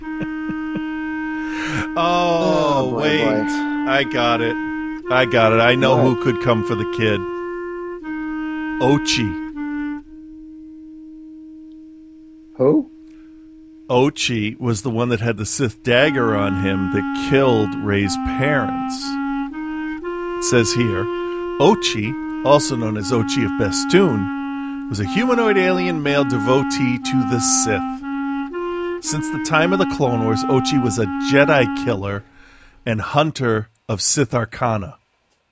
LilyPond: \new Staff \with { instrumentName = "clarinet" } { \time 4/4 \tempo 4 = 60 dis'2. d'4 | dis'4 f'2. | dis'4. d'8 dis'2~ | dis'1 |
cis'2 c'4 cis'8 dis'8 | f'2 dis'4 cis'4~ | cis'4 c'4 cis'4 c'4 | cis'8 f'8 dis'8 cis'8 c'4 cis'4 | }